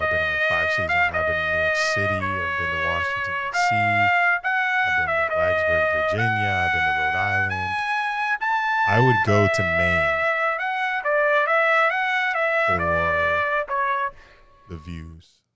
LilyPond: \new Staff \with { instrumentName = "trumpet" } { \time 4/4 \tempo 4 = 136 dis''2 f''8 dis''4.~ | dis''4 cis''2. | f''2 fis''4. e''8 | dis''2 fis''2~ |
fis''4 gis''2 a''4~ | a''4 e''2. | fis''4 d''4 e''4 fis''4 | e''4 d''2 cis''4 | }